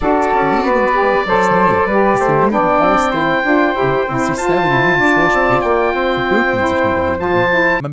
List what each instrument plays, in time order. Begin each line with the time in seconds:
0.00 bassoon D4, saxophone F#4, flute A4, oboe D5
0.34 bassoon C#4
0.63 bassoon B3, flute B4
0.93 saxophone G4
1.25 bassoon F#3, saxophone A4, flute C5
1.85 bassoon G3, saxophone G4, flute B4
2.19 bassoon A3, flute C5
2.49 bassoon B3, saxophone D4, flute D5, oboe G5
2.80 bassoon C4
3.11 saxophone E4, flute C5
3.43 bassoon D4, saxophone F4
3.74 bassoon E4, saxophone G4
4.07 bassoon C4, saxophone E4
4.36 bassoon F4, saxophone F4, oboe A5
4.69 bassoon E4
4.98 bassoon D4, flute D5
5.33 bassoon C4
5.61 bassoon A#3, oboe G5
5.93 bassoon C4, flute C5
6.57 saxophone E4
7.17 bassoon F3, saxophone F4, oboe A5
7.49 saxophone E4